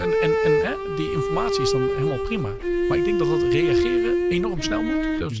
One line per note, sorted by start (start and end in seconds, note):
0.00 0.64 A4
0.64 2.60 G4
2.61 4.57 F4
4.57 5.22 D#4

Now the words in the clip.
En, en, en hè, die informatie is dan helemaal prima. Maar ik denk dat dat reageren enorm snel moet. Dus Mhm.